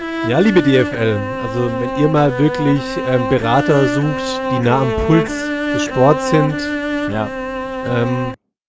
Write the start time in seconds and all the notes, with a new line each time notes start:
0.00 E4
0.31 D4
0.95 C4
2.16 B3
2.76 C4
3.41 D4
4.01 C4
4.64 A3
5.26 D4
5.89 C4
6.50 D4
7.11 C4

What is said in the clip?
Ja, liebe DFL, also wenn ihr mal wirklich ähm, Berater sucht, die nah am Puls des Sports sind, Ja. ähm,